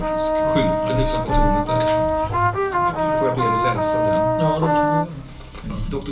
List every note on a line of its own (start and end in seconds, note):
0.00 1.27 D#4
1.28 1.66 D4
1.66 2.29 D#4
2.32 2.53 F4
2.54 2.73 G4
2.73 2.94 F4
2.94 3.36 D#4
3.38 3.76 F4
3.76 4.60 D#4
4.65 5.07 D4